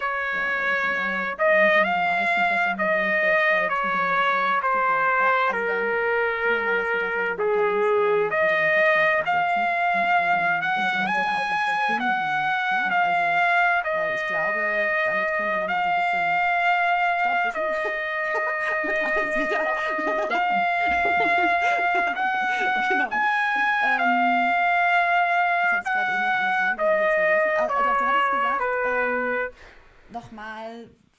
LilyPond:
\new Staff \with { instrumentName = "trumpet" } { \time 4/4 \tempo 4 = 65 cis''4. dis''8 f''4 dis''4 | cis''4 c''4 ais'2 | gis'4 dis''4 f''4. fis''8 | gis''4 fis''4 f''4 dis''4~ |
dis''4 f''2 dis''4~ | dis''2 f''2 | fis''4 gis''4 f''2 | fis''4 dis''4 cis''4 b'4 | }